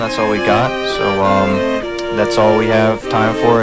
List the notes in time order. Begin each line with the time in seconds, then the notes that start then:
0.00 C4 D#4 C5 G#5
0.34 F4 D5
0.63 G4 D#5 G5
0.93 A#3 D5
1.21 A3 C4 C5 F5
1.53 D#5
1.80 A#3 F4 A#4 D5
3.01 C4 D#4 G4 D#5
3.32 A4